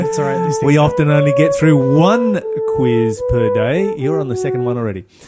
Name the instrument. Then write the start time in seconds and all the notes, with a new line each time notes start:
horn
0.00 A4
0.80 B4
1.06 C#5
1.59 B4
2.41 A4
3.17 B4
3.72 A4
3.99 G4
4.24 F#4